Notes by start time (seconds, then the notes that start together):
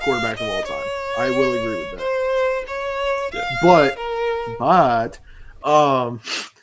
0.00 F5
0.36 D#5
0.64 C#5
1.98 C5
2.67 C#5
3.31 F5
3.96 A#4